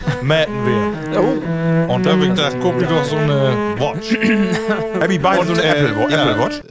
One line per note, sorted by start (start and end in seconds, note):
0.02 0.25 B3
0.26 0.46 A#3
0.46 0.93 G#3
0.93 1.40 D#3
1.44 1.89 E3
1.89 2.36 F#3
2.38 2.85 B2
2.85 3.08 B3
3.08 3.29 A3
3.29 3.76 G#3
3.78 5.20 A3
5.21 5.43 C#4
5.43 5.66 A3
5.66 6.60 D4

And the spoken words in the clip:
mäten werden. Oh. Und da habe ich gedacht, guck mir doch so eine Watch. Hab ich beide so eine äh, Apple, ja, Apple Watch?